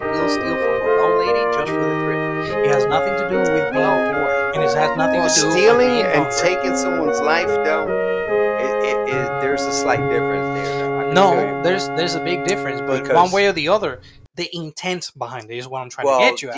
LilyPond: <<
  \new Staff \with { instrumentName = "trumpet" } { \time 4/4 \tempo 4 = 145 dis''2. d''4 | dis''2. f''4 | fis''4 gis''4 f''4 fis''8 ais''8 | gis''2 f''2~ |
f''4 fis''4 f''4 dis''4~ | dis''2 f''2~ | f''1~ | f''1 | }
  \new Staff \with { instrumentName = "horn" } { \time 4/4 ais'4 c''2 ais'4~ | ais'2 c''4 cis''4~ | cis''4 dis''4 cis''2 | dis''4 c''4 cis''2~ |
cis''1 | c''2 cis''4 gis'4~ | gis'1~ | gis'1 | }
  \new Staff \with { instrumentName = "trombone" } { \time 4/4 g'2 f'2 | g'2 gis'2 | ais'4 gis'2 fis'8 f'8 | dis'4 gis'2.~ |
gis'4 fis'4 gis'4 ais'4 | gis'2. cis'4~ | cis'1~ | cis'1 | }
  \new Staff \with { instrumentName = "tuba" } { \time 4/4 dis'8 d'8 c'8 ais8 a4 ais4 | dis2 gis4 cis'4 | c'8 ais8 c'4 cis'4 ais4 | c'4 gis4 cis'2 |
c'4 ais4 gis4 fis4 | gis2 cis4 cis'4 | cis1~ | cis1 | }
>>